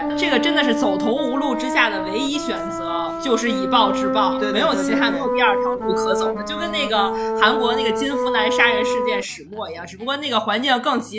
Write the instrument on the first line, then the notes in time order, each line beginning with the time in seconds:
bassoon
0.00 D4
1.14 D#4
2.32 E4
3.45 C4
4.62 C#4
5.19 B3
5.80 A3
6.33 G#3
6.92 A3
8.09 B3